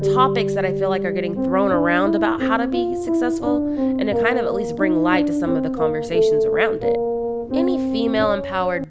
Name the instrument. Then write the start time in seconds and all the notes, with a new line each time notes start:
tuba
0.00 G3
1.35 C4
1.71 D4
2.03 E4
2.40 C4
2.72 F4
3.06 E4
3.43 D4
3.76 C4
4.11 A#3
4.78 D#4
5.10 D4
5.45 C4
5.77 A#3
6.12 A3
6.81 A#3
7.50 C4
8.19 C#4